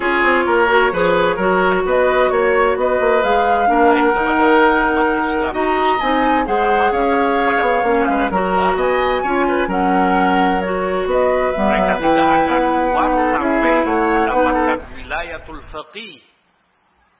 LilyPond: <<
  \new Staff \with { instrumentName = "flute" } { \time 4/4 \tempo 4 = 130 cis''1 | dis''4 cis''4 dis''4 f''4~ | f''8 fis''2.~ fis''8 | ais''4 gis''4 fis''4 f''4~ |
f''2 ais''4 gis''4~ | gis''4 fis''2 cis''4 | dis''4 e''4 g''4 fis''4~ | fis''4 e''4 fis''2 | }
  \new Staff \with { instrumentName = "oboe" } { \time 4/4 gis'4 ais'4 b'4 ais'4 | b'4 cis''4 b'2 | ais'1 | dis''2 c''4 cis''4~ |
cis''4. b'8 ais'4 dis''4 | cis''8 b'8 ais'2. | b'1~ | b'8 a'8 gis'4 cis''4 b'8 a'8 | }
  \new Staff \with { instrumentName = "clarinet" } { \time 4/4 f'4. fis'8 gis'4 fis'4~ | fis'2. gis'4 | d'4 dis'2. | fis'4 dis'4 gis'2~ |
gis'4 cis'4 fis'2 | f'4 cis'2 fis'4~ | fis'4 b4 e'2 | dis'4 e'2 dis'4 | }
  \new Staff \with { instrumentName = "bassoon" } { \time 4/4 cis'8 c'8 ais4 f4 fis4 | b4 ais4 b8 ais8 gis4 | ais4 dis2. | dis'4 c'4 gis4 cis'4~ |
cis'8 b8 ais8 gis8 fis4 b4 | cis'4 fis2. | b4 g8 fis8 e4 b4~ | b4 cis'8 b8 a4 b4 | }
>>